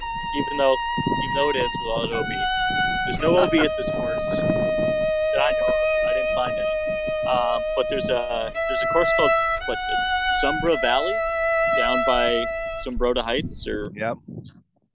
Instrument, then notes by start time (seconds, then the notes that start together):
violin
0.00 A#5
2.11 F#5
3.19 D#5
8.54 E5
9.60 F#5
10.71 E5